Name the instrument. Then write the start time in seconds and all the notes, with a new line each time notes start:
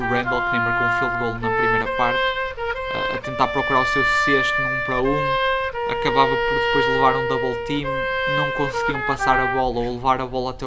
oboe
0.00 G4
0.24 F4
1.42 A4
1.85 C5
2.57 A#4
2.74 C5
3.23 D5
5.03 C5
5.73 A#4
7.83 C5
8.73 A#4
8.93 G#4
9.19 G4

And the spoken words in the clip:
o Randall, que nem marcou um field goal na primeira parte, a tentar procurar o seu sexto num para um, acabava por depois levar um double team, não conseguiam passar a bola ou levar a bola até